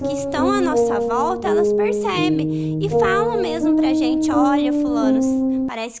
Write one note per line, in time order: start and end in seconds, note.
0.00 0.36 C#4
0.36 0.71 C4
0.71 1.42 A#3
1.43 2.13 G#3
2.13 2.85 D#3
2.91 3.60 A#3
3.60 4.31 D#4
4.31 5.00 D4
5.00 5.69 C4